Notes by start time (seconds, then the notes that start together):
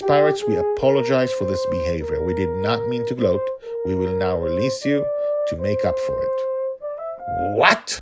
0.01 G4
0.39 G#4
0.78 A#4
1.20 C5
2.00 A#4
3.19 C5
3.62 A#4
4.39 C5
4.81 D5
5.58 C5
6.80 D5
6.98 E5
7.18 F5
7.62 E5